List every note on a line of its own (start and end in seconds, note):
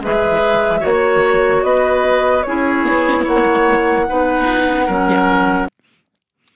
0.00 0.81 G#3
0.00 0.80 G#4
0.00 0.80 B4
0.00 0.84 E5
0.80 1.62 A#3
0.80 2.42 F#4
0.80 1.61 C#5
0.80 1.63 C#5
1.62 2.44 B3
1.62 2.46 B4
1.62 2.42 D#5
2.42 2.87 C#4
2.42 4.07 E4
2.42 3.23 G#4
2.42 3.23 C#5
2.87 3.27 B3
3.23 4.08 A#3
3.23 4.05 C#5
3.23 5.68 F#5
4.07 4.88 B3
4.07 4.88 D#4
4.07 4.86 B4
4.86 5.68 F#3
4.86 5.68 C#4
4.86 5.67 A#4